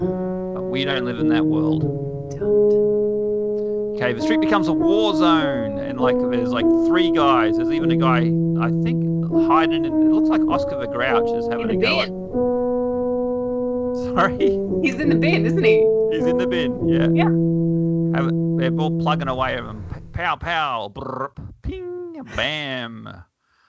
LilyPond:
\new Staff \with { instrumentName = "tuba" } { \time 4/4 \tempo 4 = 100 fis2 dis4 cis4 | gis2. dis'4 | e'8 dis'8 cis'4 b4 e'4~ | e'4 e2~ e8 e'8~ |
e'8 dis'4 cis'4 ais4 fis8~ | fis8 b2.~ b8 | g8 fis8 e4 a4 b4 | e1 | }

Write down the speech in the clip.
But we don't live in that world. Okay, the street becomes a war zone, and like there's like three guys. There's even a guy I think hiding in. It looks like Oscar the Grouch is having In the a go. bin. At, sorry, He's in the bin, isn't he? he's in the bin. Yeah. Yeah. Have they're all plugging away at him. Pow pow, brrp, ping, bam.